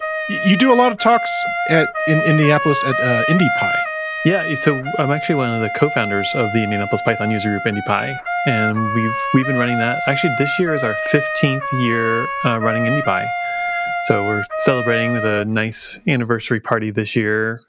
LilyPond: \new Staff \with { instrumentName = "trumpet" } { \time 4/4 \tempo 4 = 124 dis''2 f''2 | dis''4 cis''4 dis''4 f''4 | dis''2 f''2~ | f''1 |
fis''4 f''4 cis''4. dis''8 | f''2 dis''2 | cis''2 dis''4 f''4~ | f''2 dis''2 | }